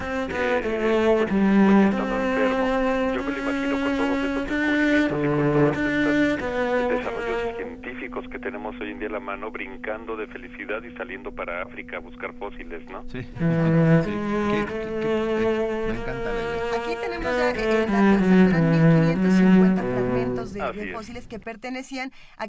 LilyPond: \new Staff \with { instrumentName = "cello" } { \time 4/4 \tempo 4 = 94 c'8 b8 a4 g4 c'4~ | c'4 cis'2 d'4 | d4 d'4 b4 ais4 | b1~ |
b1~ | b4 e4 gis4 a4~ | a4 ais2 b8 a8 | g8 fis8 e4 fis4 b,4 | }